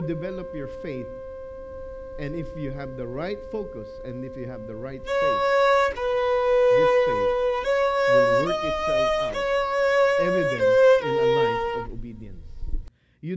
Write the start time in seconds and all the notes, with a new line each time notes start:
0.00 C5
5.07 C#5
5.95 B4
7.64 C#5
8.46 D#5
9.33 C#5
10.58 C5
11.01 A#4